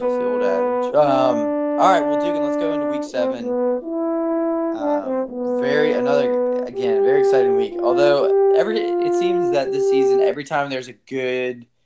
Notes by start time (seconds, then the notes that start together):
0.00 B3
0.96 D4
3.13 C4
3.38 B3
3.82 E4
4.78 D4
5.03 C4
5.28 B3
6.73 G4
7.70 F4
8.16 G4
8.64 F4
9.62 G4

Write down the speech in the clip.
It's the old adage. Um, all right, well, Dugan, let's go into week seven. Um, very another again very exciting week. Although every it seems that this season, every time there's a good